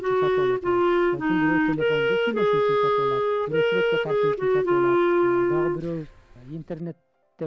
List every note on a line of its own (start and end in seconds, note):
0.00 0.58 F#4
0.62 1.17 F4
1.17 1.75 D#4
1.76 2.33 A#4
2.33 3.49 G#4
3.50 4.06 A#4
4.06 4.35 G#4
4.37 4.64 F#4
4.64 5.79 F4